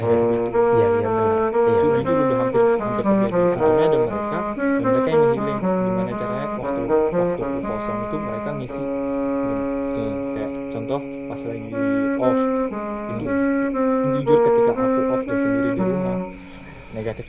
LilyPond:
\new Staff \with { instrumentName = "bassoon" } { \time 4/4 \tempo 4 = 118 ais,4 ais4 a4 ais4 | c'4 ais8 gis8 g8 f8 dis4 | gis4 cis'8 c'8 ais8 gis8 fis4 | gis4 cis8 dis8 f8 cis8 gis4~ |
gis4 cis2.~ | cis2. cis'4 | c'4 gis4 cis'4 c'4 | ais4 c'4 cis'4 fis4 | }